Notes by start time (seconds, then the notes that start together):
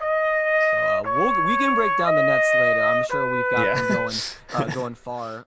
0.00 D#5
1.04 C#5
2.05 D#5
3.09 B4